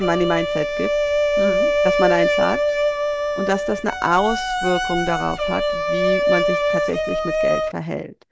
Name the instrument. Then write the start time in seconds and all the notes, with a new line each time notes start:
violin
0.00 D5
3.87 F#5
5.38 D5
6.93 D#5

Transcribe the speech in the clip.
ein Money Mindset gibt, Mhm. dass man eins hat und dass das eine Auswirkung darauf hat, wie man sich tatsächlich mit Geld verhält.